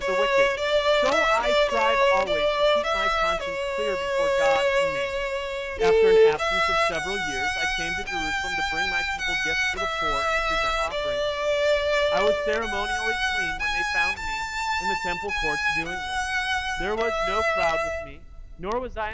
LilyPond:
\new Staff \with { instrumentName = "violin" } { \time 4/4 \tempo 4 = 106 cis''4 d''4 e''8 d''8 cis''4 | d''4 e''4 cis''2~ | cis''2~ cis''16 a'4 e''8.~ | e''16 fis''2 g''4.~ g''16~ |
g''16 fis''4 e''2 d''8.~ | d''2~ d''16 fis''4.~ fis''16 | gis''4 a''2 gis''4 | fis''2 e''2 | }